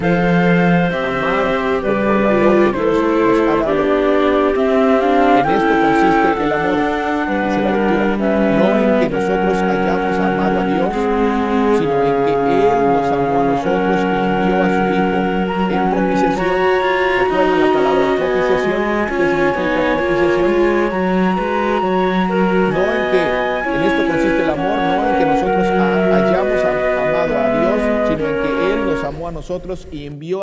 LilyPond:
<<
  \new Staff \with { instrumentName = "flute" } { \time 4/4 \tempo 4 = 66 f''4 e''4 d''4 c''4 | d''4 e''8 f''8 g''4 fis''4~ | fis''4 e''4 fis''2~ | fis''4 f''2 fis''4~ |
fis''4 ais''16 fis''16 gis''8 ais''2 | gis''2. ais''4~ | ais''4 gis''2 fis''4~ | fis''8 e''8 dis''4 e''8 dis''8 cis''4 | }
  \new Staff \with { instrumentName = "clarinet" } { \time 4/4 c''2 b'4 a'4 | g'2 a'2 | b'8 ais'8 b'4 ais'2 | gis'2. ais'4~ |
ais'4. b'8 cis''4 dis''4~ | dis''4 cis''2~ cis''8 b'8 | cis''8 ais'8 dis''4 cis''8 b'8 cis''8 b'8 | ais'4 b'2 ais'4 | }
  \new Staff \with { instrumentName = "viola" } { \time 4/4 a'4 g'4. f'8 e'4 | d'4 c'8 d'8 e'4 d'4~ | d'4 cis'8 b8 cis'2 | c'4 cis'2.~ |
cis'4 fis'16 cis'8. fis'2~ | fis'4 f'8 dis'8 f'4 fis'4~ | fis'2 e'4 cis'4 | fis'2 b4 cis'4 | }
  \new Staff \with { instrumentName = "cello" } { \time 4/4 f4 c'4 g4 a4 | b4 c'4 cis'4 d'4 | g2 fis2 | gis4 cis2 fis4~ |
fis2 fis'8 f'8 dis'8 cis'8 | b8 gis8 cis'8 b8 ais8 gis8 fis8 gis8 | fis4 b4 cis'4 ais4 | fis4 b4 gis4 ais4 | }
>>